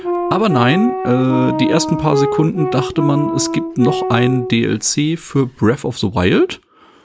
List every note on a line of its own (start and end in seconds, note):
0.00 0.42 F4
0.43 1.25 F#4
1.25 2.07 D#4
2.07 2.49 G#4
2.52 2.92 F#4
2.92 3.74 E4
3.74 4.58 F#4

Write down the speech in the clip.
Aber nein, äh, die ersten paar Sekunden dachte man, es gibt noch ein DLC für Breath of the Wild.